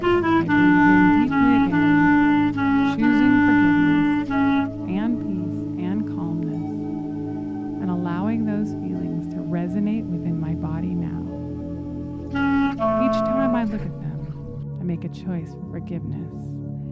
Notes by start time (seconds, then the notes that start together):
0.01 F4
0.22 E4
0.46 D4
1.27 C#4
1.69 D4
2.53 C#4
2.99 D4
4.26 C#4
4.67 D4
12.31 C#4
12.78 A3